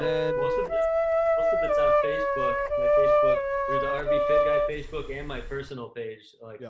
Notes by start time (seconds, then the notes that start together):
0.00 B4
0.68 E5
1.68 D5
2.01 C#5
2.69 D5
3.34 C#5
4.05 D5